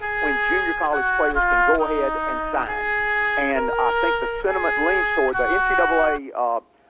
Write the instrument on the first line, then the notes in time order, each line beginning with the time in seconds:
oboe
0.00 G#4
0.91 F#4
1.34 F4
1.77 D#4
2.67 G#4
3.55 A#4
4.46 G#4
5.32 F#4